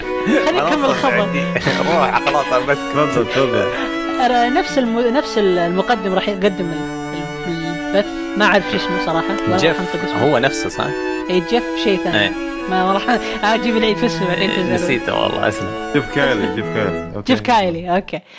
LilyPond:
<<
  \new Staff \with { instrumentName = "violin" } { \time 4/4 \tempo 4 = 112 b'8 cis''8 dis''4 cis''4 fis''4 | gis''4 fis''8 e''8 d''4 e''4 | fis''4 e''2. | fis''1 |
g''4 e''4 fis''4. g''8 | a''4 gis''2. | fis''2 gis''2~ | gis''4 fis''2 e''4 | }
  \new Staff \with { instrumentName = "violin" } { \time 4/4 fis'4 b'2 ais'4 | b'4 cis''4 b'4. a'8~ | a'1~ | a'1 |
b'4 a'2. | b'2. cis''4~ | cis''4 b'2. | cis''2 b'8 a'8 gis'4 | }
  \new Staff \with { instrumentName = "viola" } { \time 4/4 dis'4 gis'2 cis'8 fis'8 | e'8 d'8 cis'4 fis'4 e'4 | d'4 cis'2. | d'2. e'4 |
d'4 e'4 d'4. e'8 | fis'4 e'2.~ | e'4 dis'4 e'2~ | e'2 dis'4 b4 | }
  \new Staff \with { instrumentName = "cello" } { \time 4/4 b8 ais8 gis8 fis8 f4 fis4 | cis'8 b8 ais4 b4 cis'4 | d'4 a2. | d2 d'4 cis'4 |
b4 cis'4 d'2 | dis'4 e'4. dis'8 cis'8 b8 | a4 b4 e4 e'8 dis'8 | cis'8 b8 a4 b4 e4 | }
>>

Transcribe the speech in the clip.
خليني أكمل منصة الخبر. روح خلاص عمتك تفضل تفضل. نفس الم... نفس المقدم راح يقدم ال- ال- البث. ما أعرف شو اسمه صراحة ولا راح أنطق جيف اسمه. هو نفسه صح؟ اي جيف شيء ثاني. إيه. ما راح أجيب العيد في اسمه بعدين تزعلون. نسيته والله أسلم. جيف كايلي جيف كايلي أوكي. جيف كايلي أوكي.